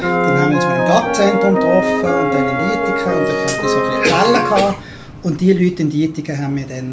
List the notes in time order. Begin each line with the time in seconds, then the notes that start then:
0.00 F3 C4 G#4 F5
0.51 F4 C5 G#5
0.77 D#4
1.01 A#3 C#4 A#4 G5
1.25 F5
1.52 C4 D#4 D#5
1.78 G#4
2.04 C#4 F5
2.30 C4
2.55 A#3 A#4
2.79 G#3
3.07 F#3 D#5
3.57 G#3 C4 G#4
4.05 C#3 F4 C#5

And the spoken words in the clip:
dann haben wir uns mal im GATT-Zentrum getroffen und dann in Dietiken und dort haben die so ein bisschen Zellen gehabt. Und die Leute in Dietiken haben mir dann...